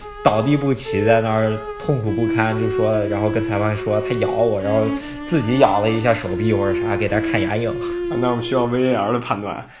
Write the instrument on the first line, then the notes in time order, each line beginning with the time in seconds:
viola
0.00 G#4
0.84 A4
1.24 G#4
2.06 E4
2.49 F#4
2.90 E4
3.74 F#4
4.61 C#4
5.00 D4
6.24 F4
7.10 E4
7.51 F4